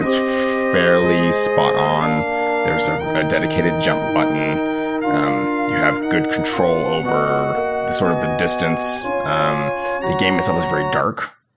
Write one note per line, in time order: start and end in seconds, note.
0.00 1.02 C4
0.00 1.02 G4
0.00 2.01 C5
0.00 2.00 D#5
1.02 2.00 G#3
1.02 2.00 G#4
2.00 3.00 A#3
2.00 3.00 D4
2.00 7.02 A#4
2.00 2.99 F5
2.99 4.02 D#3
2.99 5.03 D#4
2.99 4.99 G5
4.04 5.04 D#4
5.01 6.00 D4
5.01 6.02 F4
5.01 6.01 F5
6.00 6.50 D#4
6.00 8.02 F#5
6.50 7.01 C#4
6.50 7.00 F4
7.01 7.51 B3
7.01 9.03 F#4
7.01 9.01 D#5
7.52 8.01 A#3
8.01 9.01 B3
8.01 10.01 G#5
9.01 10.03 C#4
9.01 10.02 F4
9.01 11.01 C#5
10.01 11.01 F#3
10.01 11.01 F#4
10.01 11.01 A#5